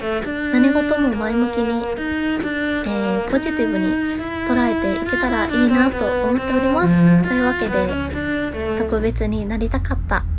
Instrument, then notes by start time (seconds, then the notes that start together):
cello
0.00 A3
0.24 D4
1.13 A#3
1.97 D#4
2.43 D4
2.85 A#3
3.33 D#4
4.19 E4
5.06 F4
5.28 E4
5.49 D4
5.69 C4
5.92 B3
6.37 C4
6.81 F3
7.23 F4
7.67 B3
7.88 C#4
8.13 D4
8.52 A3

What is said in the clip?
何事も前向きにえー、ポジティブに捉えていけたらいいなと思っております。というわけで特別になりたかった